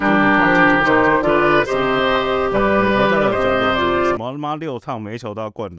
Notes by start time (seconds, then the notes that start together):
0.00 G3 D4 G4 A#4
0.42 F3
0.81 D#3 D#4 C5
1.20 D3 F4 D5
1.27 B4
1.65 C3 G4 C5 D#5
2.52 G3 B4 D5
3.30 C3 C5 D#5
3.75 F4 D5